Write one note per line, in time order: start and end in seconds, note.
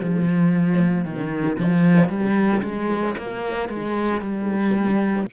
0.00 1.04 F3
1.04 1.56 D#3
1.58 2.09 F3
2.09 2.61 G3
2.62 3.15 G#3
3.17 3.68 A#3
3.68 4.21 G#3
4.21 5.26 G3